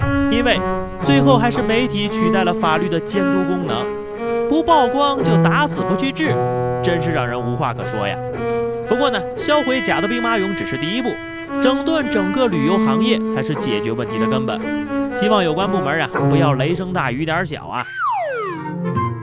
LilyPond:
\new Staff \with { instrumentName = "double bass" } { \time 4/4 \tempo 4 = 115 cis'4 fis4 cis4 gis4 | a4 gis4 cis'4 gis4 | ais4 b4 e4 fis4 | b,2. b4 |
ais4 b4 e'2~ | e'2 cis'4 d'4 | a2 gis4 a4 | d'8 cis'8 b4 fis4 cis4 | }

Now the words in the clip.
因为最后还是媒体取代了法律的监督功能，不曝光就打死不去治，真是让人无话可说呀。不过呢，销毁假的兵马俑只是第一步，整顿整个旅游行业才是解决问题的根本。希望有关部门啊，不要雷声大雨点小啊。